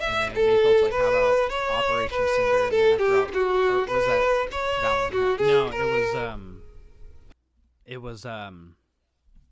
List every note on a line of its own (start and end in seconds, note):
0.00 0.30 E5
0.35 0.91 A4
0.91 1.49 B4
1.49 2.09 C#5
2.10 2.70 B4
2.70 2.98 A4
2.98 3.28 G4
3.33 3.87 F#4
3.87 4.47 B4
4.51 5.11 C#5
5.12 5.38 F#4
5.38 5.68 G#4
5.71 6.31 A#4